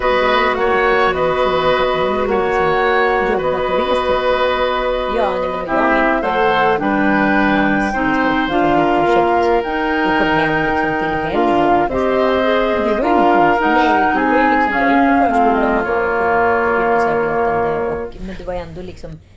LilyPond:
<<
  \new Staff \with { instrumentName = "flute" } { \time 4/4 \tempo 4 = 106 dis''4 fis''4 dis''2 | fis''2 dis''2~ | dis''2 e''4 fis''4 | g''2. f''4~ |
f''4 g''2. | f''4 dis''2 f''4 | fis''4 gis''4 f''4. dis''8 | cis''1 | }
  \new Staff \with { instrumentName = "oboe" } { \time 4/4 b'4 cis''4 b'2 | cis''2 b'2~ | b'2 g'4 c''4 | b'2 c''4. ais'8~ |
ais'1~ | ais'4 c''2 ais'4~ | ais'4 gis'2 f'4~ | f'1 | }
  \new Staff \with { instrumentName = "clarinet" } { \time 4/4 fis'1~ | fis'1~ | fis'2 e'4 a'4 | d'2 dis'4 f'4~ |
f'4 dis'2. | f'4 g'4 gis'4 f'4 | dis'2 cis'4 c'4 | ais1 | }
  \new Staff \with { instrumentName = "bassoon" } { \time 4/4 b4 ais4 b2 | ais2 b2~ | b2 c'4 a4 | g2 c'4 d'4 |
ais4 dis'2. | d'4 c'2 d'4 | dis'4 c'4 cis'4 a4 | ais1 | }
>>